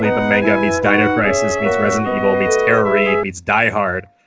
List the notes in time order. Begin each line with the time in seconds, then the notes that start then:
0.00 B3 D#4 B4 F#5
0.41 E4 G#5
0.81 D#4 F#4 F#5
1.22 C#4 G#4 C#5 E5
1.62 A#3 F#4
2.04 B3 B4 D#5
2.45 A3
2.84 G#3 E4 E5
3.05 G#4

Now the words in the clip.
Lied the manga meets Dino Crisis meets Resident Evil meets Tara Reid meets Die Hard